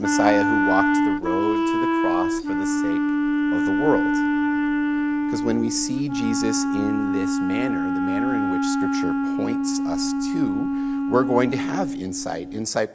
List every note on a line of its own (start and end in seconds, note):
0.00 1.20 D4
1.21 2.41 E4
2.42 6.02 D4
6.03 12.62 C#4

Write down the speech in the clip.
Messiah who walked the road to the cross for the sake of the world? Because when we see Jesus in this manner, the manner in which Scripture points us to, we're going to have insight. Insight